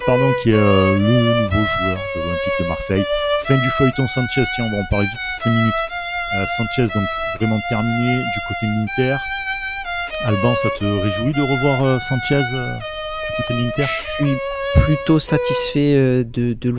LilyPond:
\new Staff \with { instrumentName = "violin" } { \time 4/4 \tempo 4 = 122 b'4 cis''4 d''4 e''4 | cis''2 d''4 e''4 | fis''2 g''8 fis''8 e''4 | f''2 e''4 f''4~ |
f''2 g''2 | f''8 dis''8 cis''4 dis''4 f''4 | fis''2 dis''2 | e''8 dis''8 cis''2 b'4 | }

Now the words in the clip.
pardon, qui est euh, le nouveau joueur de l'Olympique de Marseille. Fin du feuilleton Sanchez, tiens, on va en parler vite, 5 minutes. Sanchez, donc vraiment terminé du côté de l'Inter. Alban, ça te réjouit de revoir Sanchez du côté de l'Inter? Plutôt satisfait euh, de, le